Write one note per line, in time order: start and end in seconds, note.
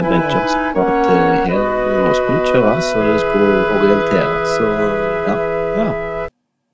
0.00 0.73 E4
0.00 0.38 E4
0.00 0.74 B4
0.00 0.74 G#5
0.38 0.73 D#4
0.73 1.48 A#3
0.73 1.47 C#4
0.73 1.48 C#5
0.73 1.48 F#5
1.48 2.23 B3
1.48 2.96 F#4
1.48 6.28 B4
1.48 2.60 D#5
2.25 2.98 B2
2.60 6.28 E5
2.96 6.28 E3
2.96 6.28 G#4